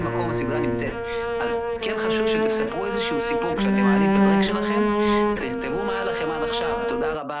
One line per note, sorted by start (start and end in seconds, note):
0.00 0.86 A#2
0.91 1.80 A#3
1.80 2.68 A3
2.68 3.56 A#3
3.56 4.46 G3
4.47 5.36 G#3
5.39 7.15 A#3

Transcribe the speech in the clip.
מקום הסדרה נמצאת. אז כן חשוב שתספרו איזשהו סיפור כשאתם מעלים את הטרק שלכם, תכתבו מה היה לכם עד עכשיו. תודה רבה